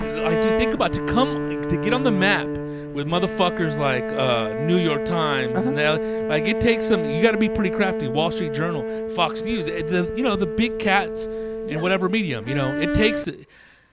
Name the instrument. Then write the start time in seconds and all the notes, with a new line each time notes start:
cello
0.00 A3
0.76 D3
3.12 A3
12.46 D4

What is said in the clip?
I, be, I do. Think about to come to get on the map with motherfuckers like uh, New York Times Uh-huh. and the, like it takes some. You got to be pretty crafty. Wall Street Journal, Fox News, the, the you know the big cats in whatever medium. You know it takes